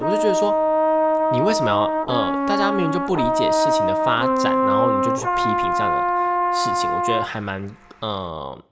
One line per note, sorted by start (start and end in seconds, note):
0.00 2.07 D#4
2.09 3.12 C#4
3.16 4.18 D#4
4.18 5.21 C4
5.23 7.30 F4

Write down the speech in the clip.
我就觉得说。你为什么要呃？大家明明就不理解事情的发展，然后你就去批评这样的事情，我觉得还蛮呃